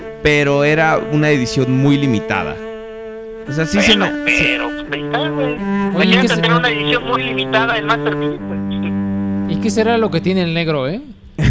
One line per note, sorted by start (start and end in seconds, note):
0.00 3.46 A3
3.46 4.85 D4
4.88 5.57 D3
5.57 5.91 G3
5.91 6.26 F#3
6.29 6.64 E3
6.64 6.99 D3
7.00 7.70 C3
7.70 8.37 D3
8.37 10.47 G2